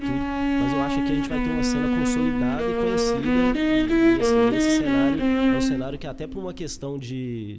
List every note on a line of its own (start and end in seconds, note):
0.00 1.29 C#4
1.30 2.58 B3
2.58 3.23 A#3
3.24 3.55 B3
3.55 3.87 D#4
3.89 4.20 E4
4.20 4.51 A#3
4.51 4.83 D#4
4.84 5.16 C#4
5.18 5.83 C4